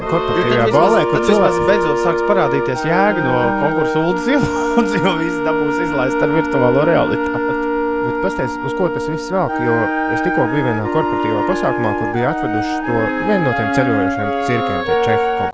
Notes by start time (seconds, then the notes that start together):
0.00 A3 F#4 C5 D#5
0.67 A#3 F4 A#4 D5
2.71 D#3 D#4 G5
3.07 F3
3.40 G3
3.71 D#3
4.07 A#3 D4 F5
9.45 D#4 G5
10.46 G#5
10.80 D4 F4 A#5
11.48 G#5
12.13 D#4 F#5
12.81 C4 G#4 G#5
13.49 C#4 F5
14.17 G#4 C#5
14.53 C4
14.84 A#3 A#4 F#5